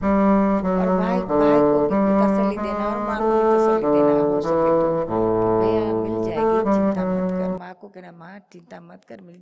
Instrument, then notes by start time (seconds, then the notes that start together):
bassoon
0.01 G3
0.62 F#3
1.27 D3
1.89 G3
2.56 G#3
3.18 A3
3.80 D3
4.42 E3
5.06 A2
6.34 A3
6.63 G3
6.94 F#3